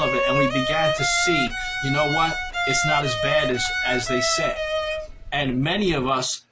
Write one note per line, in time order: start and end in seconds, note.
0.00 0.50 C#5
0.50 0.98 D#5
0.98 1.48 F5
1.50 2.52 F#5
2.53 3.02 F5
3.02 3.53 D#5
3.54 4.04 F#5
4.05 4.55 E5
4.55 5.06 D#5